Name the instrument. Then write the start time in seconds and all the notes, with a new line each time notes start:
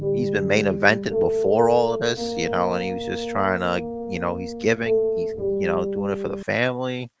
tuba
0.00 G3
1.10 A3
2.16 A#3
4.84 A3
5.38 G3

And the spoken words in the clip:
He's been main evented before all of this, you know, and he was just trying to, you know, he's giving, he's, you know, doing it for the family.